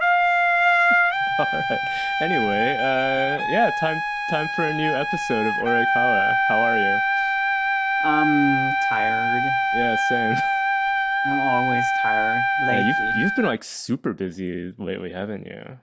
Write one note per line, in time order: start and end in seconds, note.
0.00 1.11 F5
1.11 3.37 G5
3.38 5.64 G#5
5.64 13.57 G5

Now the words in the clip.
All right. Anyway, uh, yeah, time time for a new episode of Orikawa. How are you? Um, tired. Yeah, same. I'm always tired lately. Yeah, you've, you've been like super busy lately, haven't you?